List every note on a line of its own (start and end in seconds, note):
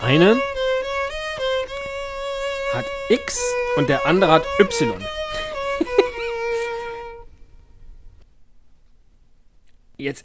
0.00 0.55 C#5
0.55 0.82 C5
0.82 1.10 C#5
1.10 1.37 D#5
1.38 1.65 C5
1.67 3.34 C#5
3.35 3.88 B4
3.88 4.15 C#5
4.16 4.43 B4
4.43 4.68 C#5
4.68 4.96 A#4
5.00 5.53 D#5
5.53 5.81 C#5
5.85 6.11 B4
6.11 7.22 A#4